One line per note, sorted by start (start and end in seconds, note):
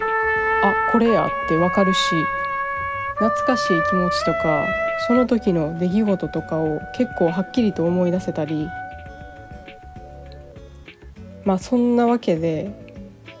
0.00 1.03 A4
1.05 3.16 C#5
3.16 4.20 D5
4.20 5.25 E5
5.26 10.52 F#5